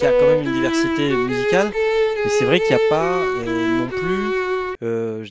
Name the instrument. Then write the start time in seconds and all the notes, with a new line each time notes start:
violin
0.00 B3
0.45 E4
1.09 F#4
1.28 G#4
1.73 A4
2.15 G#4
2.57 A4
3.00 F#4
3.45 E4
3.90 F#4